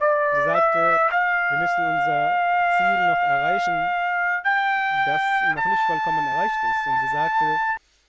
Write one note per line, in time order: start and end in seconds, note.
0.00 0.54 D5
0.54 1.10 E5
1.11 4.44 F5
4.44 5.55 G5
5.56 7.77 A5